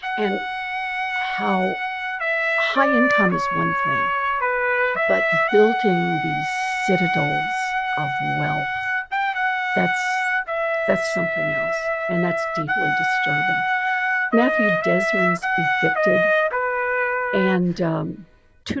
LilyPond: \new Staff \with { instrumentName = "trumpet" } { \time 4/4 \tempo 4 = 109 fis''1 | e''4 d''4 cis''2 | b'4 e''4 fis''2~ | fis''1~ |
fis''8 g''8 fis''2 e''4~ | e''2. fis''4~ | fis''2 dis''4 e''4 | fis''4 dis''4 b'2 | }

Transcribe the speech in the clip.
and how high income is one thing but building these citadels of wealth that's that's something else and that's deeply disturbing matthew desmond's evicted and um, two